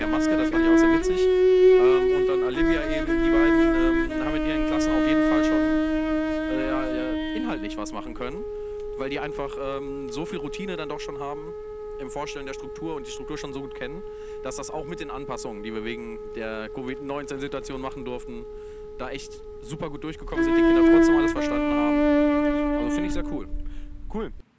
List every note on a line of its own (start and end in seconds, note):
0.00 0.51 D#4
0.52 1.00 E4
1.00 2.53 F#4
2.55 2.80 E4
2.80 3.06 D#4
3.07 4.08 E4
4.08 8.14 D#4
8.14 20.34 G#4
20.35 21.35 E4
21.35 23.38 D4